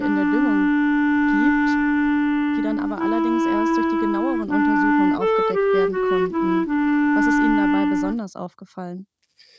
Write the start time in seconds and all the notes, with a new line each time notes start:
0.00 D4
2.96 E4
4.46 D4
5.18 A4
5.53 G4
5.90 F#4
6.30 E4
6.65 D4